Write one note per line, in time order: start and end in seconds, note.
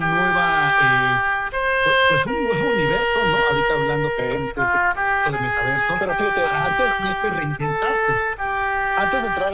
0.00 1.51 G4
1.52 2.26 C5
2.26 4.54 A#4
4.56 4.94 F4
4.95 5.31 G4
5.31 6.07 G#4
6.07 7.59 G4
7.59 8.35 A4
8.38 9.51 G4